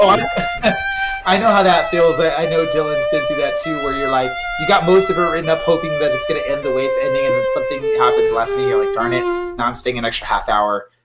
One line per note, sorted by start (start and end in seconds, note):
0.00 0.60 F5
0.62 1.22 G5
1.24 2.42 E5
2.42 3.62 D5
3.62 4.20 E5
4.20 4.80 F5
4.82 5.42 E5
5.43 6.62 D5
6.62 7.80 C5
7.80 8.40 A4
8.44 8.99 G4
8.99 9.59 F4